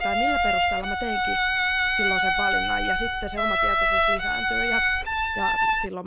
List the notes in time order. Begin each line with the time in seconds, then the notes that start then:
0.00 F5
0.82 F#5
3.36 E5
4.18 F#5
5.06 A5